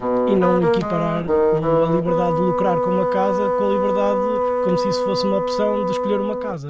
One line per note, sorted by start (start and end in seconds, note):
0.00 0.40 B2
0.40 0.60 B3
0.61 0.80 A#3
0.80 1.21 G#3
1.27 1.60 D#3
1.60 2.01 E3
2.05 6.54 B3